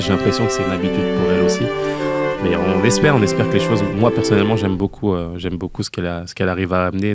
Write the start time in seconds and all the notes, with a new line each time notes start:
0.00 C4 G4 E5
0.77 F#3 A4 D5
1.21 A3
1.58 D3 D4 G4
1.97 F#4 C5
2.36 G3 G4 B4
3.12 E3 C4 C5
3.56 D4
3.94 C3 E4 A4